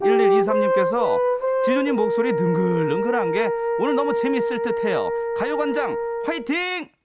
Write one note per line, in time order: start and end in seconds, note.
0.01 0.47 G4
0.47 0.94 C5
0.95 1.40 B4
1.40 1.86 C5
1.86 6.59 A#4